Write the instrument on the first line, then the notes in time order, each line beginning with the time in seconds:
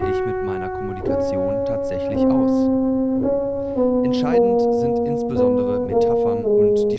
tuba
0.00 F#4
1.07 C#4
2.14 C4
3.22 C#4
3.75 B3
4.27 A#3
5.35 B3
5.91 A#3
6.43 G#3